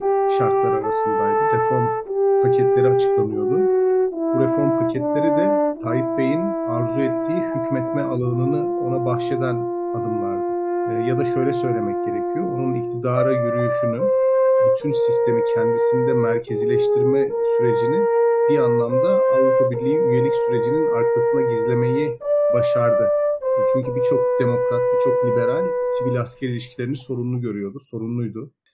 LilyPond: \new Staff \with { instrumentName = "horn" } { \time 4/4 \tempo 4 = 73 g'4 a'4. g'4. | fis'4 e'4 d'4 e'4~ | e'2 f'2~ | f'1 |
d''4 c''4 ais'2 | gis'4 ais'2 c''4 | ais'2. d''4~ | d''8 c''8 b'2. | }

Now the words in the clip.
şartları arasındaydı. Reform paketleri açıklanıyordu. Bu reform paketleri de Tayyip Bey'in arzu ettiği hükmetme alanını ona bahşeden adımlardı. E, ya da şöyle söylemek gerekiyor. Onun iktidara yürüyüşünü, bütün sistemi kendisinde merkezileştirme sürecini bir anlamda Avrupa Birliği üyelik sürecinin arkasına gizlemeyi başardı. Çünkü birçok demokrat, birçok liberal sivil asker ilişkilerini sorunlu görüyordu, sorunluydu.